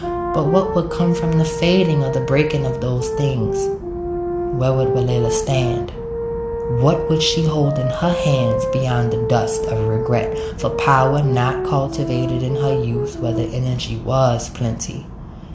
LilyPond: \new Staff \with { instrumentName = "horn" } { \time 4/4 \tempo 4 = 142 f'4 g'8 a'8 ais'2~ | ais'2. a'4 | g'4 f'2 g'4 | a'4 f'4 ais'2~ |
ais'2 dis''4 c''4~ | c''4 a'2.~ | a'4 ais'4 a'8 g'8 fis'4 | e'4. a'4 gis'8 e'4 | }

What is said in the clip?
But what would come from the fading or the breaking of those things? Where would Walela stand? What would she hold in her hands beyond the dust of regret for power not cultivated in her youth where the energy was plenty?